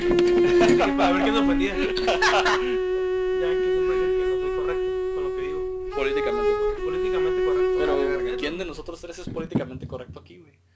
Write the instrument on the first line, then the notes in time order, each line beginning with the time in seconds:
viola
0.00 F4
0.83 C#4
1.72 F#4
5.91 G#4
6.78 F#4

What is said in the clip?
Dije para ver quién me ofendía. Ya ven que siempre dicen que no soy correcto con lo que digo. Políticamente correcto. Políticamente correcto. Pero, verga. ¿quién de nosotros tres es políticamente correcto aquí, güey?